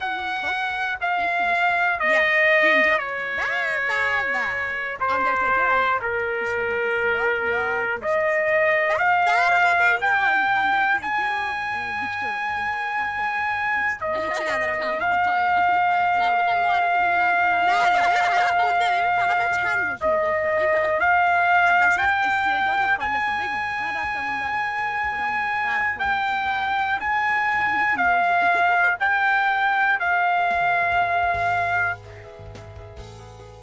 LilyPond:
\new Staff \with { instrumentName = "trumpet" } { \time 4/4 \tempo 4 = 60 fis''4 f''4 dis''4 cis''4~ | cis''4 c''4 ais'2 | dis''4 f''4 g''4 gis''4~ | gis''2 dis''4 f''4~ |
f''1 | dis''4 f''4 g''4 gis''4~ | gis''2 g''4 gis''4 | f''4 g''4 f''2 | }